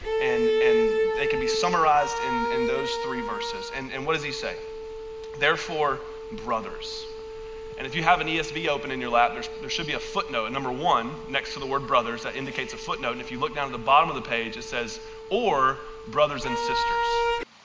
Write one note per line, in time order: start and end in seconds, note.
0.04 1.93 A4
1.93 3.87 A#4
3.87 16.44 A4
16.44 17.41 A#4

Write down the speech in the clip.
and, and they can be summarized in, in those three verses. And, and what does he say? Therefore, brothers. And if you have an ESV open in your lap, there should be a footnote, number one, next to the word brothers, that indicates a footnote. And if you look down at the bottom of the page, it says, or brothers and sisters.